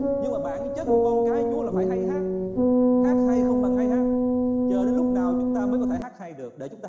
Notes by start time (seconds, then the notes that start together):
0.00 C#4
0.86 A#3
1.70 F#3
2.55 B3